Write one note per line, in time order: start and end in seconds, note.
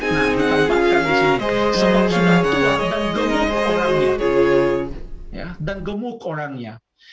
0.00 0.69 C4
0.00 0.67 D#4
0.00 1.03 G#4
0.00 0.35 G#5
0.38 0.70 F#5
0.67 1.38 C#4
0.67 1.02 F4
0.67 1.38 F5
1.03 1.40 F#4
1.03 1.38 A#4
1.38 1.73 G#3
1.38 3.15 G#4
1.38 2.09 C5
1.38 2.08 D#5
1.75 2.09 F#3
2.09 2.43 F3
2.09 3.14 C#5
2.09 2.43 F5
2.43 2.78 C#3
2.43 2.78 F#5
2.78 4.20 G#3
2.78 4.18 D#5
3.14 3.50 D#4
3.14 3.29 C5
3.29 3.46 A#4
3.48 3.84 G#4
3.48 4.18 C5
3.84 4.19 F#4
4.18 4.93 C#3
4.18 4.89 F4
4.18 4.87 G#4
4.18 4.88 C#5